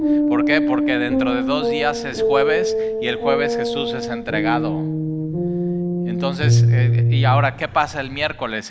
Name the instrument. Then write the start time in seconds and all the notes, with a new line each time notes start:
tuba
0.00 D4
1.10 C4
1.59 A#3
2.15 A3
3.20 A#3
4.29 D#3
5.32 F3
6.41 A#2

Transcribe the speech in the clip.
¿Por qué? Porque dentro de dos días es jueves y el jueves Jesús es entregado. Entonces, eh, ¿y ahora qué pasa el miércoles?